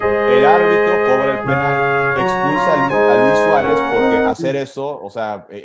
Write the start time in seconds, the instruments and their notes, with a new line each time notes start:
0.00 tuba G#3, trombone G#4, horn C5, trumpet D#5
1.44 tuba C#3, horn C#5, trumpet F5
2.15 tuba F#3, trombone F#4, trumpet A#5
2.54 trombone F4
2.89 tuba G#3, trombone D#4, horn C5, trumpet G#5
3.57 trombone C#4, horn A#4, trumpet F#5
3.65 tuba A#3
3.97 tuba C4, trombone D#4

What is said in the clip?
El árbitro cobra el penal, expulsa a Luis, Suárez porque hacer eso, o sea, e,